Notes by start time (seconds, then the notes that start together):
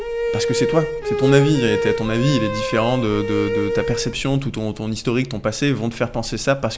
0.00 A#4
1.02 G#4
1.53 A#4
2.04 C5
3.09 A#4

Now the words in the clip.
Parce que c'est toi, c'est ton avis, et ton avis il est différent de, de- de ta perception, tout ton, ton historique, ton passé vont te faire penser ça parce